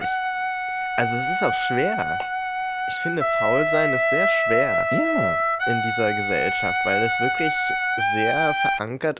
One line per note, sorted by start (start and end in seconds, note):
0.00 3.19 F#5
3.19 5.59 E5
5.59 7.99 F#5
7.99 8.79 G5